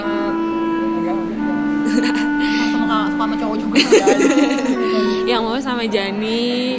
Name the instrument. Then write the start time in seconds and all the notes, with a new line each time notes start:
clarinet
0.00 E4
1.34 D4
4.07 C#4
4.72 F#4